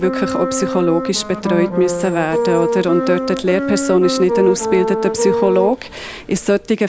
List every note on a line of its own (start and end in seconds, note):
0.00 1.13 C4
1.13 1.41 G#3
1.42 1.70 G3
1.70 2.27 F3
2.30 2.84 A#3
2.84 3.42 C4
3.45 4.00 C#4
4.00 4.27 C4
4.27 4.55 A#3
4.58 5.15 A3
5.16 5.73 A#3